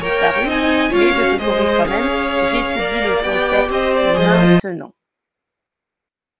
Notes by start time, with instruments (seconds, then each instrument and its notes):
0.00 cello A#3, viola A#4, violin C#5 G5
0.43 cello C4, viola D#4, violin D#5
0.50 violin G#5
0.90 cello C#4, viola F4, violin C#5 F5
1.14 viola F#4
1.38 cello G#3, viola G#4, violin C5 D#5
1.86 cello C#4, violin C#5 F5
2.75 cello A#3, viola A#4, violin D5
3.22 cello B3, viola G4, violin G5
3.69 cello C4, violin C5 D#5
3.95 violin D5
4.13 cello F3, viola G#4, violin D#5
4.40 viola F4